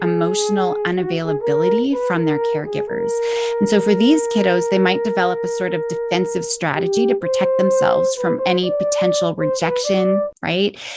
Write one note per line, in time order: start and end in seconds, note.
0.00 0.95 G#4
0.97 1.21 F#4
1.24 1.40 G#4
1.40 1.88 A#4
1.91 2.15 B4
2.15 2.63 A#4
2.64 2.87 G#4
2.87 6.71 A#4
6.74 7.21 G4
7.21 8.16 C5
8.16 8.37 B4
8.37 8.61 C5
8.62 9.34 D5
9.37 9.60 C5
9.60 9.84 B4
9.84 10.32 D5